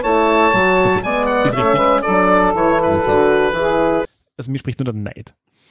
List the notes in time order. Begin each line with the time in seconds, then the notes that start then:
0.00 A3 E4 C#5 A5
0.52 F#3 F#4
1.03 G#3 B3 D5 G#5
1.26 F#5
1.51 A3 C#4 C#5 E5
1.75 G#3 B4
2.01 F#3 D4 A4 D5
2.53 E3 E4 C#5
2.82 B4
3.03 D3 F#4
3.52 E3 E4 G#4